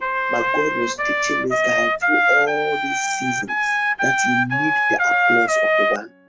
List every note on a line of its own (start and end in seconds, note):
0.00 0.97 C5
0.97 1.47 D5
1.49 1.99 D#5
2.01 2.47 F5
2.47 3.46 G5
3.47 3.96 G#5
3.98 4.47 G5
4.49 4.98 G#5
4.98 5.47 F5
5.47 5.96 D#5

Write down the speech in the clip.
me. But God was teaching this guy through all these seasons that you need the applause of one.